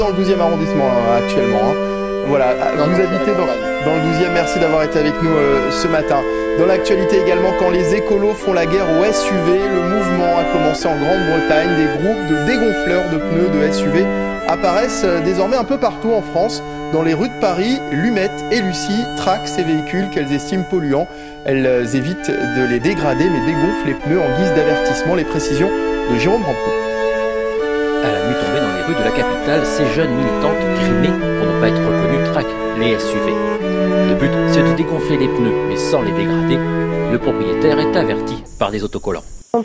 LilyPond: <<
  \new Staff \with { instrumentName = "violin" } { \time 4/4 \tempo 4 = 50 d''2 e''4 f''4 | e''4 c''2 d''4 | e''8 f''8 g''4 fis''4 e''4~ | e''4 fis''2.~ |
fis''2~ fis''8 g''8 a''4 | g''4 a''2 fis''4~ | fis''4 e''4 d''4 cis''4 | d''8 cis''8 b'2 a'4 | }
  \new Staff \with { instrumentName = "violin" } { \time 4/4 b'2 c''2 | b'4 a'2 g'4~ | g'4 a'2 b'4 | a'1~ |
a'1 | b'4 a'4 cis''4 d''4~ | d''8 cis''8 b'4 a'8 gis'8 a'4~ | a'2~ a'8 gis'8 e'4 | }
  \new Staff \with { instrumentName = "viola" } { \time 4/4 g'2. c'8 d'8 | e'2. d'4 | c'8 d'8 e'4 d'2 | cis'4 d'2.~ |
d'2. e'4 | d'4 e'4 a'2 | d'4 e'2. | d'8 e'8 fis'4 e'8. d'16 cis'4 | }
  \new Staff \with { instrumentName = "cello" } { \time 4/4 g2 c'4 a4 | gis4 a2 b4 | c'4 cis'4 d'4 g4 | a4 d2.~ |
d2 d'4 cis'4 | b4 cis'4 a4 d'8 cis'8 | b8 a8 gis8 fis8 e4 a8 gis8 | fis8 e8 d4 e4 a,4 | }
>>